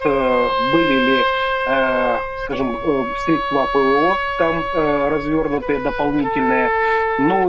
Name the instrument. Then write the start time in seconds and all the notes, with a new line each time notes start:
oboe
0.00 C5
2.51 C#5
5.61 B4
6.23 A4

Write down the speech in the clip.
э, были ли, э, скажем, средства ПВО там развернутые дополнительные, ну